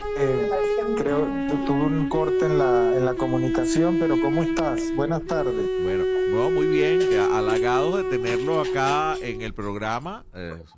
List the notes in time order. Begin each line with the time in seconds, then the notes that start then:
0.00 G#4
1.07 C#4
2.11 F#4
3.16 E4
5.26 F#4